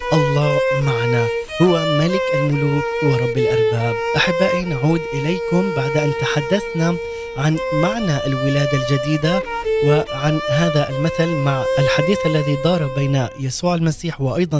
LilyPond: \new Staff \with { instrumentName = "violin" } { \time 4/4 \tempo 4 = 143 b'4 c''4 ais'4. dis''8 | d''4 c''4 ais'2 | a'4 ais'4 c''4 ais'4~ | ais'1~ |
ais'2 c''4 d''4~ | d''2 c''8 ais'8 a'4 | d''2 c''2~ | c''1 | }